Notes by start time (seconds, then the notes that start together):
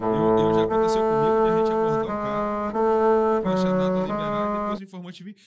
0.00 A2
0.69 A3
2.06 G#3
2.72 A3
3.43 F#3
4.07 G#3